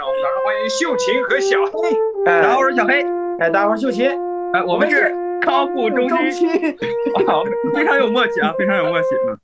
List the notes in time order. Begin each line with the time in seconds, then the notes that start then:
0.04 C5
0.85 B4
1.28 G4
1.72 A4
2.13 G4
2.56 F4
3.40 E4
3.83 F4
6.79 A#4
8.50 C5